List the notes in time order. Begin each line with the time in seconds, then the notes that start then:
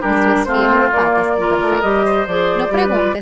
0.00 G3 D4 G4 A#4
0.44 A3 C4 F4 C5
0.92 A#3 D5
1.38 F4 A#4
1.61 A3
1.81 G3 G4 D#5
2.05 C5
2.27 F3 G#4 D5
2.69 G3 G4
2.76 B4
2.91 F4